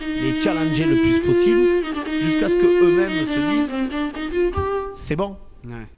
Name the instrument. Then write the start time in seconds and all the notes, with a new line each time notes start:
viola
0.00 D#4
0.81 E4
1.22 F4
1.83 D#4
1.93 D4
2.06 D#4
2.46 F4
3.07 D#4
3.26 D4
3.68 C4
3.91 D4
4.15 D#4
4.31 F4
4.53 G4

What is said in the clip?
les challenger le plus possible, jusqu'à ce qu'eux-mêmes se disent c'est bon.